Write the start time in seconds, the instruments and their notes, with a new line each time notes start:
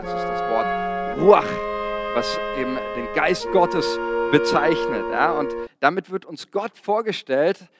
0.00 bassoon F3, clarinet G#4, oboe C#5, flute F5
0.62 bassoon F#3
1.16 bassoon G#3, oboe C5, flute D#5
3.39 bassoon A#3, clarinet F4, oboe A#4, flute C#5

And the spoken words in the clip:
ist es das Wort Ruach, was eben den Geist Gottes bezeichnet. Ja? Und damit wird uns Gott vorgestellt,